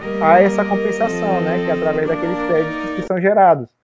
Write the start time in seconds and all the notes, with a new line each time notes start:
0.00 G3 A#3 A#4 D#5
1.02 F3 C4 A4
2.04 A#3 D4 A#4 D5
2.55 D#4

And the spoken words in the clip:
há essa compensação, né, que é através daqueles créditos que são gerados.